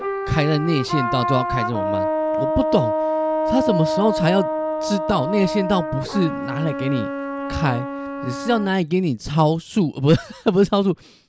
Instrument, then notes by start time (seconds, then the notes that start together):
trombone
0.00 G4
0.88 F4
1.72 D#4
6.11 C#4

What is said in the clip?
开在内线道都要开这么慢？我不懂，他什么时候才要知道内线道不是拿来给你开，只是要拿来给你超速， 不是不是超速，